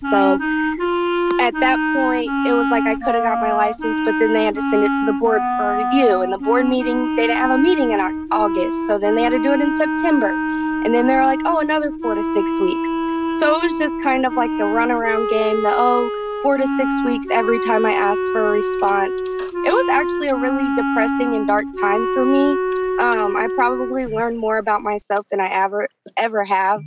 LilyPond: \new Staff \with { instrumentName = "clarinet" } { \time 4/4 \tempo 4 = 80 cis'8 dis'8 f'4 dis'4 cis'4 | ais4 dis'4 cis'4 b4~ | b8 cis'8 dis'2 e'4 | dis'1 |
e'2. dis'4 | gis'2 cis'4 fis'4~ | fis'2 f'4 cis'4~ | cis'4 fis'2. | }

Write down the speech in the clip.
So at that point, it was like I could have got my license, but then they had to send it to the board for a review. And the board meeting, they didn't have a meeting in August, so then they had to do it in September. And then they're like, "Oh, another four to six weeks." So it was just kind of like the runaround game. The oh, four to six weeks every time I asked for a response. It was actually a really depressing and dark time for me um, I probably learned more about myself than I ever ever have.